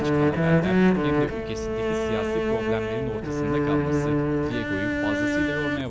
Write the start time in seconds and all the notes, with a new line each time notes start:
0.00 D3
0.35 E3
0.63 F#3
0.95 D3
1.29 A3
3.23 D3
4.51 D4